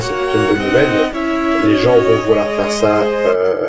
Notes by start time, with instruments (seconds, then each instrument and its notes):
0.00 cello A#3, viola F#4, violin C#5 F#5
0.55 cello C4, viola D#4, violin D#5
1.12 cello C#4, viola E4, violin C#5 E5
1.66 viola F#4, violin D#5
2.25 cello G#3, viola G#4
2.80 violin C5